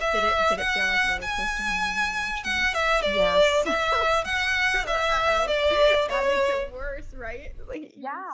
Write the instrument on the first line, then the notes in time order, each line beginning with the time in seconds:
violin
0.00 E5
0.57 F#5
1.21 G#5
2.43 F#5
2.74 E5
3.01 D5
3.65 E5
4.24 F#5
4.86 E5
5.47 D5
6.09 C#5